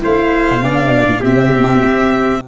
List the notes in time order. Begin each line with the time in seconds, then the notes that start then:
0.00 A3 E4 C5 F5
0.61 B3 D4 D5
1.20 C4 G4 E5